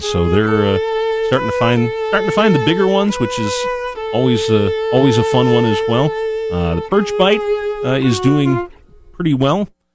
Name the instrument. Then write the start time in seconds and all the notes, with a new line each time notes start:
violin
0.00 G#4
0.47 A4
1.34 B4
1.75 A4
3.08 B4
3.95 A4
6.91 G#4
8.02 F#4
8.44 F4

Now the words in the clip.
So they're uh, starting to find starting to find the bigger ones, which is always always a fun one as well. The perch bite uh, is doing pretty well.